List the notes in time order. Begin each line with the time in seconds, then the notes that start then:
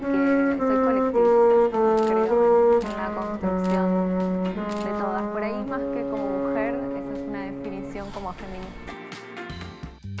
0.00 C#4
0.57 C4
1.12 A#3
1.71 A3
2.27 A#3
2.81 G#3
3.42 F#3
4.54 G#3
5.64 C#3